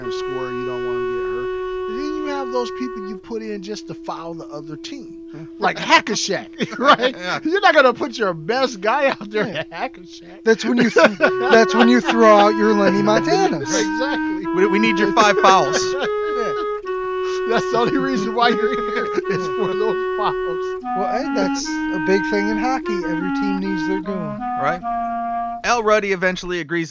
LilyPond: \new Staff \with { instrumentName = "clarinet" } { \time 4/4 \tempo 4 = 75 fis'1 | e'1~ | e'1~ | e'2 fis'4 e'4~ |
e'4 dis'4 e'4 fis'4 | gis'4 fis'2 gis'4 | fis'2 b8 cis'8 dis'4~ | dis'8 f'16 dis'16 cis'8 dis'8 gis8 b8 ais4 | }